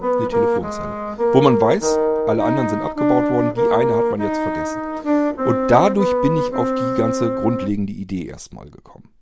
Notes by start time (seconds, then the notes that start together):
0.00 B3
0.31 A#3
0.62 G#3
1.17 A#3
1.80 D#3
2.37 D#4
2.95 D4
3.55 A#3
4.17 D#4
5.04 D4
5.37 C4
5.96 B3
6.50 C4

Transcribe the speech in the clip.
eine Telefonzelle. Wo man weiß, alle anderen sind abgebaut worden, die eine hat man jetzt vergessen. Und dadurch bin ich auf die ganze grundlegende Idee erstmal gekommen.